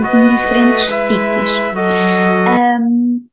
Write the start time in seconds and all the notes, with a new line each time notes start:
0.00 B3 F#4 B4 D#5
0.46 A3
0.87 G#3 E4 E5
1.71 F#3 F#4 A4 D#5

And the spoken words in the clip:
em, diferentes sítios. Um,